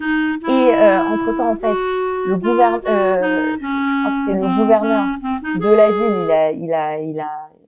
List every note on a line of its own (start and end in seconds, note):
0.00 0.39 D#4
0.41 1.59 E4
1.59 2.39 F#4
2.40 2.80 F4
2.82 3.19 F#4
3.19 3.59 D#4
3.59 4.38 C#4
4.38 4.78 C4
4.79 5.19 C#4
5.20 5.40 C4
5.41 5.59 D#4
5.59 6.38 G#4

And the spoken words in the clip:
Et euh, entre-temps en fait, le gouverneur je, je, crois que c'était le gouverneur de la ville, il a il a il a